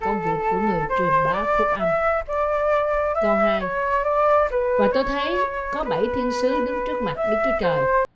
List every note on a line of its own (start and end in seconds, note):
0.00 0.89 A4
0.89 1.33 C5
1.33 1.77 D5
1.78 2.23 E5
2.27 3.14 D5
3.14 3.59 E5
3.59 4.04 C#5
4.04 4.49 D5
4.50 4.92 B4
4.92 5.81 C#5
5.84 7.15 B4
7.15 7.60 E5
7.62 8.05 C5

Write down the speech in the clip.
công việc của người truyền bá phúc âm câu 2 và tôi thấy có bảy thiên sứ đứng trước mặt Đức Chúa Trời